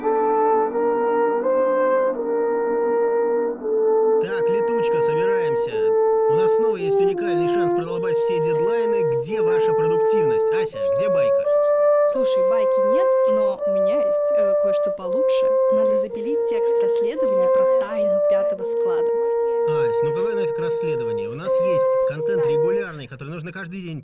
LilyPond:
\new Staff \with { instrumentName = "horn" } { \time 4/4 \tempo 4 = 84 a'4 ais'4 c''4 ais'4~ | ais'4 a'4 ais'2 | a'4. g'8 f'4 ais'4~ | ais'4 a'2 cis''4 |
d''4 c''2 d''4~ | d''4 c''4. ais'4. | c''4 d''4 ais'2~ | ais'2 c''4 ais'4 | }